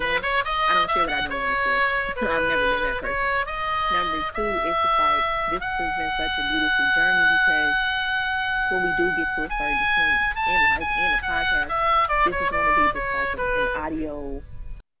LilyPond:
\new Staff \with { instrumentName = "oboe" } { \time 4/4 \tempo 4 = 139 b'8 cis''8 dis''4 e''8 fis''8 cis''4~ | cis''4 b'2 cis''4 | dis''2 e''2~ | e''4 fis''2.~ |
fis''1~ | fis''2 gis''2 | a''4 gis''4 fis''4 e''4 | d''8 cis''8 d''4 cis''4 b'4 | }